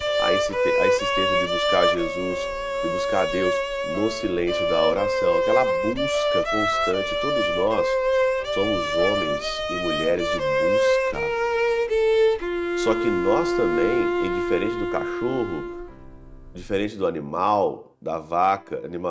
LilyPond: \new Staff \with { instrumentName = "violin" } { \time 4/4 \tempo 4 = 121 d''4 b'4 cis''4 d''4 | cis''1~ | cis''4 d''4 c''2 | d''4 e''4 d''4. c''8~ |
c''4 d''2 dis''4~ | dis''8 d''8 c''4. ais'4. | a'4 f'2.~ | f'1 | }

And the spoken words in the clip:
a insistência de buscar Jesus, de buscar Deus no silêncio da oração, aquela busca constante. Todos nós somos homens e mulheres de busca. Só que nós também, e diferente do cachorro, diferente do animal, da vaca,